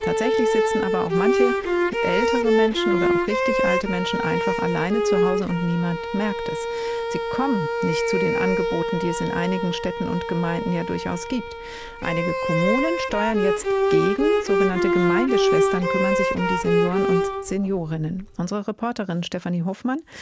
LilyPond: \new Staff \with { instrumentName = "violin" } { \time 4/4 \tempo 4 = 110 a'2 g'4 f'8 ais'8~ | ais'8 a'8 f'4 c''4 ais'4~ | ais'4 gis'4 ais'2~ | ais'1~ |
ais'1~ | ais'2 c''2 | ais'8 gis'8 g'4 gis'8 g'8 f'4 | g'4 c''4 ais'8 gis'8 g'4 | }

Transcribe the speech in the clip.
Tatsächlich sitzen aber auch manche ältere Menschen oder auch richtig alte Menschen einfach alleine zu Hause und niemand merkt es. Sie kommen nicht zu den Angeboten, die es in einigen Städten und Gemeinden ja durchaus gibt. Einige Kommunen steuern jetzt gegen. Sogenannte Gemeindeschwestern kümmern sich um die Senioren und Seniorinnen. Unsere Reporterin Stefanie Hoffmann